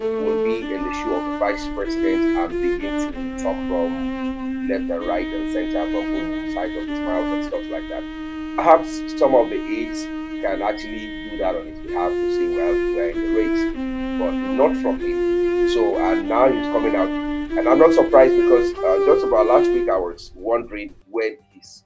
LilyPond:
\new Staff \with { instrumentName = "viola" } { \time 4/4 \tempo 4 = 96 a4 d'2 e'4 | f'8 d'8 c'2. | dis'2. d'4 | dis'1~ |
dis'2. f'4~ | f'4 e'4 c'2 | f'4. e'8 d'2 | e'4 f'4 g'4 f'4 | }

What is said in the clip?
will be in the shoe of the vice president and begin to talk from left and right and center from both Mm. sides of his mouth and stuff like that. Perhaps some of the aides can actually do that on his behalf to say, well, we're in the race, but not from him. So, and now he's coming out. And I'm not surprised because uh, just about last week I was wondering when he's